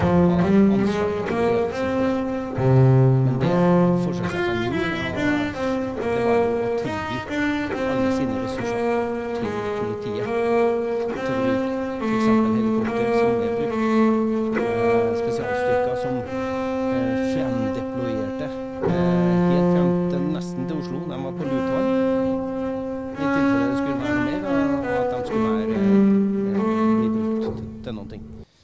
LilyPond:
\new Staff \with { instrumentName = "double bass" } { \time 4/4 \tempo 4 = 70 f8 g8 gis8 ais8 c'4 c4 | f4 f'8 e'8 d'8 c'8 ais4 | dis'8 d'8 c'4 ais4 gis4 | ais4 c'4 a4 ais4 |
a4 ais4 b4 c'4~ | c'2 f2~ | f4 c'2 cis'4 | d'8 cis'8 b8 a8 g4 a4 | }